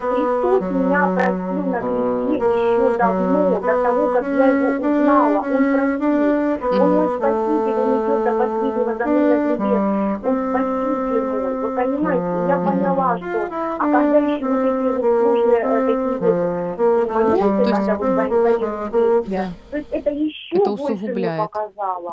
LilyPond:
\new Staff \with { instrumentName = "bassoon" } { \time 4/4 \tempo 4 = 100 b4 fis2 b,4 | ais4 fis4 b4 cis'4 | d'4 cis'4 d'4 b4 | a2. d'4 |
g4 c'2. | f2 f'8 e'8 d'4 | c'4 ais4 c'4 f4 | ais8 a8 g4 c'8 ais8 gis8 ais8 | }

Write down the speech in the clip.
Христос меня простил на кресте еще давно, до того, как я его узнала. Он простил. Он Мгм. мой спаситель, он идет до последнего за мной на земле. Он спаситель мой, вы понимаете? И я поняла, что, а когда еще вот эти вот сложные э, такие вот моменты, То есть, когда вот военные действия, Да. то есть это еще Это больше мне показало.